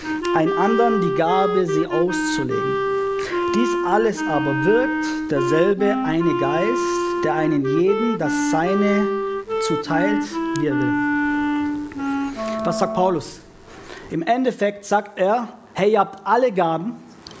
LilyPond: \new Staff \with { instrumentName = "clarinet" } { \time 4/4 \tempo 4 = 146 dis'8 f'8 g'2 gis'4 | g'8 f'8 dis'4 g'2 | f'2 dis'2~ | dis'4 f'4 c'4 f'4~ |
f'2~ f'8 g'8 a'4 | d'4 g'2 a'4 | d'4 e'4 d'2~ | d'4 cis'4 a2 | }